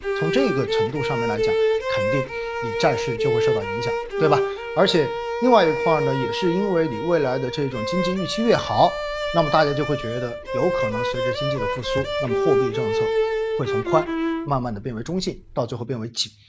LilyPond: \new Staff \with { instrumentName = "violin" } { \time 4/4 \tempo 4 = 132 g'4. a'8 ais'4 a'4 | c''4 ais'2 a'4 | ais'4 g'4 ais'2~ | ais'1~ |
ais'4 c''4 d''2~ | d''2. c''4 | b'8 c''8 d''8 b'8 c''8 d''8 g'4 | a'2 g'8 f'8 e'4 | }